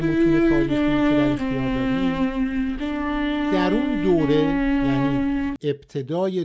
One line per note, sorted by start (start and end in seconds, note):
0.00 0.68 E4
0.68 1.38 D4
1.38 2.77 C4
2.79 4.17 D4
4.17 5.56 C#4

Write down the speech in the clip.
متون تاریخی که در اختیار داریم در اون دوره یعنی ابتدای